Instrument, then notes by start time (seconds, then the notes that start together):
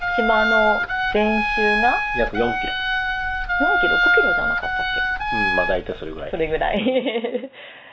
oboe
0.00 F5
0.88 F#5
1.15 G#5
2.33 F#5
3.48 F5
4.61 F#5
5.19 G#5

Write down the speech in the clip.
島の全周が？約4キロ。4キロ、5キロじゃなかったっけ？うん、まあ大体それぐらい。それぐらい。